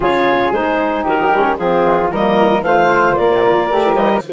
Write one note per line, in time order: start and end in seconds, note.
0.00 0.52 C#3
0.00 0.52 F4
0.00 1.03 G#4
0.00 0.53 C#5
0.52 1.04 G#3
0.52 1.31 D#4
0.52 1.05 C5
1.03 1.58 D#3
1.03 1.55 G4
1.03 1.57 A#4
1.32 1.58 C#4
1.57 2.11 F3
1.57 2.10 C4
1.57 2.11 F4
1.57 2.09 G#4
2.11 2.62 G3
2.11 2.65 A#3
2.11 2.64 A#4
2.11 2.63 D#5
2.62 3.15 A3
2.62 3.68 F4
2.62 3.19 C5
2.62 3.15 F5
3.15 3.70 A#3
3.15 4.21 A#4
3.15 3.94 D5
3.68 3.95 A3
3.68 4.21 G4
3.94 4.21 G3
3.94 4.21 D#5